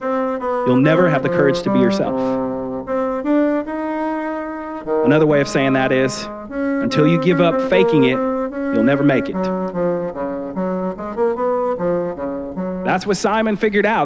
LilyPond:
\new Staff \with { instrumentName = "bassoon" } { \time 4/4 \tempo 4 = 148 c'4 b4 c'4 f4 | g4 c2 c'4 | d'4 dis'2. | dis4 gis2. |
cis'4 c'4 cis'8 c'8 ais4 | c'4 cis'2 fis4 | f4 cis4 fis4 gis8 ais8 | b4 f4 cis4 fis4 | }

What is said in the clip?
you'll never have the courage to be yourself. Another way of saying that is until you give up faking it, you'll never make it. That's what Simon figured out.